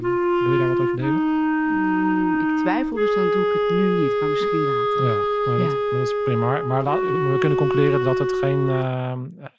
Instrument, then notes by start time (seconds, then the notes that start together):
clarinet
0.00 F4
0.98 D#4
2.93 G#4
6.87 F#4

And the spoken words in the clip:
wil je daar wat over delen? Mm, ik twijfel, dus dan doe ik het nu niet, maar misschien later. Ja, nou, dat, Ja. maar dat is prima. Maar, we kunnen concluderen dat het geen. eh,